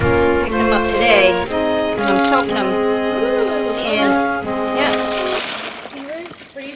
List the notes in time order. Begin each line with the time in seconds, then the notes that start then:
0.00 A#3 C#4 F4 A#4
0.47 A3 F4 C5
0.96 A#3 C#5
1.24 A#4
1.45 C4 D#4 G#4 D#5
1.97 C#4 F5
2.45 G#3 C4 D#5
3.93 C#4 F5
4.41 G#3 C4 D#5
5.18 F#4